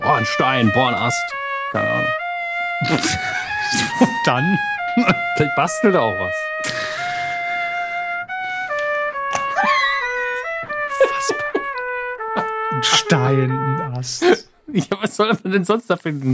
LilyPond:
\new Staff \with { instrumentName = "trumpet" } { \time 4/4 \tempo 4 = 138 d''4. dis''8 f''4 cis''4 | dis''4 f''2 fis''4 | gis''4 ais''4 gis''4 f''4~ | f''4 dis''2. |
f''2. fis''4 | d''4 cis''4 d''8 cis''8 b'4 | e''8 d''8 cis''4 d''8 cis''8 b'4 | a'2 gis'4 a'4 | }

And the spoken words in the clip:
Oh, ein Stein, boah, ein Ast. Keine Ahnung. dann. Vielleicht bastelt er auch was. Ein Stein, ein Ast. Ja, was soll man denn sonst da finden?